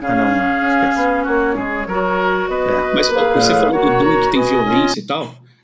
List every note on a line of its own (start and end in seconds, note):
0.00 0.61 C#3
0.00 1.86 C#4
0.00 1.23 G#4
0.00 1.25 F5
0.61 0.92 C#4
0.95 1.26 B3
1.23 1.56 A#3
1.23 1.54 F#4
1.23 2.48 C#5
1.56 1.86 G#3
1.56 1.87 G#4
1.86 2.48 F#3
1.86 3.12 F#4
1.86 2.49 A#4
2.48 3.08 B3
2.48 3.72 B4
2.48 3.10 D#5
3.08 3.39 A#3
3.08 3.72 G#4
3.08 3.71 F5
3.41 3.72 G#3
3.71 4.32 A#3
3.71 4.65 F#4
3.71 4.34 C#5
3.71 4.02 F#5
4.04 4.35 A#5
4.32 4.63 B3
4.32 4.94 D#5
4.32 4.94 G#5
4.64 4.94 C#4
4.64 4.94 F4